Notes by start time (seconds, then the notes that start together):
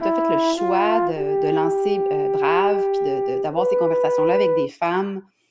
0.00 E4
0.55 F4
1.16 G4
3.52 B4